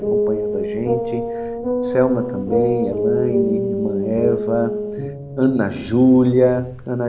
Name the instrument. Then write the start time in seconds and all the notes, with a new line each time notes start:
tuba
0.00 G#3
0.85 A#3
1.63 B3
2.49 A#3
2.91 G#3
3.30 G3
4.16 G#3
4.97 C#3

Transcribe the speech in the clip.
acompanhando a gente. Selma também, Elaine, irmã Eva, Ana Júlia. Ana